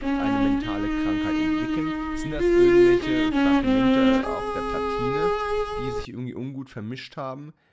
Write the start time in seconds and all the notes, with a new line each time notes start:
0.02 C#4
0.61 D#4
2.39 F4
3.02 D#4
3.32 C#4
3.63 C4
4.23 G#4